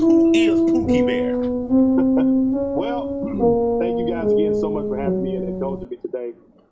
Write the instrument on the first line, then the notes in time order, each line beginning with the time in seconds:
tuba
0.00 E4
0.86 B3
1.69 C4
2.52 C#4
3.39 A#3
4.20 G#3
5.03 F#3